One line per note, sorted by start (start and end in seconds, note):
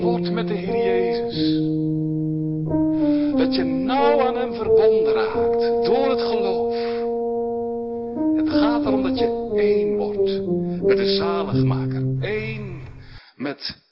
0.00 0.67 F3
0.68 1.32 A#3
1.32 2.65 D#3
2.69 3.00 D#4
3.00 3.32 D4
3.32 3.98 C4
3.98 4.65 A#3
4.65 5.32 A3
5.34 8.15 A#3
8.15 8.49 D#4
8.51 8.85 D4
8.85 9.17 C4
9.17 9.48 A#3
9.48 10.15 G#3
10.15 10.46 G3
10.46 10.79 F3
10.82 11.48 G3
11.52 12.18 C3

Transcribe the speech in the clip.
wordt met de Heer Jezus. Dat je nauw aan Hem verbonden raakt door het geloof. Het gaat erom dat je één wordt met de zaligmaker. één met